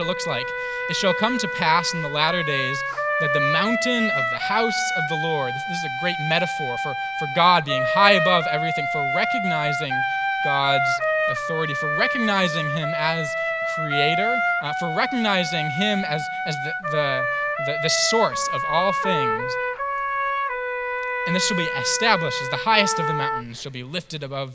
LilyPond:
\new Staff \with { instrumentName = "trumpet" } { \time 4/4 \tempo 4 = 82 b'2. cis''4 | d''4 e''4 fis''4 g''4~ | g''2~ g''8 dis''4 f''8~ | f''4. g''4 f''8 dis''8 d''8~ |
d''4. e''4. f''4 | fis''2. d''4 | e''4 cis''4 a'8 b'8 cis''4 | b'2. a'4 | }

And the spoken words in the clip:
it looks like It shall come to pass in the latter days that the mountain of the house of the Lord, this is a great metaphor for, for God being high above everything, for recognizing God's authority, for recognizing Him as creator, uh, for recognizing Him as, as the, the, the, the source of all things and this shall be established as the highest of the mountains shall be lifted above